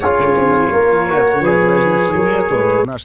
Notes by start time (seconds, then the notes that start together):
0.00 C#4 F4 G#4 C#5
0.36 C4
0.70 A#3 A#4
1.08 F#4
1.40 F3 G#4 B4
2.15 F#3 A#4
2.50 G#3 B4